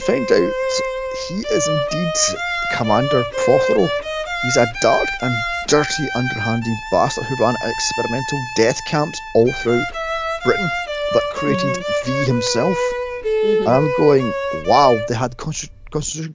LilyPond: \new Staff \with { instrumentName = "violin" } { \time 4/4 \tempo 4 = 127 c''2. d''4 | dis''4 f''4 d''4 c''4 | d''8 dis''8 f''4 g''4 f''4 | g''2 a''2~ |
a''1 | g''8 f''8 e''4 f''4 d''4 | cis''4 d''8 cis''8 b'2 | a'4 b'4 cis''4 d''4 | }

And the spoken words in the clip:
find out he is indeed Commander Prothero. He's a dark and dirty, underhanded bastard who ran experimental death camps all throughout Britain that created V himself. Mhm. And I'm going, wow, they had concent- concentration